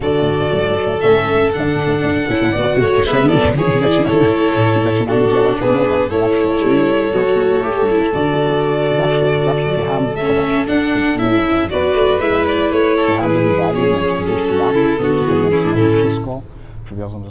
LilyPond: <<
  \new Staff \with { instrumentName = "violin" } { \time 4/4 \tempo 4 = 118 d''2 e''4 fis''4~ | fis''2 e''8 d''8 cis''8 d''8 | cis''2 a'4 b'4 | cis''1 |
d''1 | e''4 fis''4 e''4 d''4 | e''8 d''8 cis''4 b'4 cis''4 | a'2 gis'4 a'4 | }
  \new Staff \with { instrumentName = "violin" } { \time 4/4 a'1~ | a'4 d''8 cis''8 b'8 a'8 gis'4 | a'2 fis'4 gis'4 | a'1~ |
a'1~ | a'2. b'4~ | b'4. a'8 gis'2~ | gis'8 fis'8 e'8 fis'4 e'4. | }
  \new Staff \with { instrumentName = "viola" } { \time 4/4 fis'2 cis'4 d'4~ | d'8 e'8 fis'4 b4 e'4~ | e'2 d'2 | e'2 fis'4 g'8 e'8 |
fis'1 | cis'4 d'4 e'4 fis'4 | e'2. cis'4~ | cis'4. b4 cis'16 d'16 cis'4 | }
  \new Staff \with { instrumentName = "tuba" } { \time 4/4 d4 fis4 a4 d4 | d'8 cis'8 b8 a8 gis8 fis8 e4 | a4 a,4 d'8 cis'8 b4 | a4 g4 fis4 a4 |
d2. fis4 | a4 d'4 cis'4 b8 a8 | gis4 a4 e4 f4 | fis4 cis8 d8 e4 a,4 | }
>>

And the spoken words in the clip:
pod koniec następnego miesiąca może będzie tam 1000 do- 1000 zł w kieszeni i zaczynamy, i zaczynamy działać od nowa. To zawsze. Czyli to, o czym rozmawialiśmy, idziesz na 100%. Zawsze, zawsze. Przyjechałem, popatrz, mówiłem to chyba już, już raz, że przyjechałem do Dubaju, miałem 40 lat, zostawiłem synowi wszystko, przywiozłem ze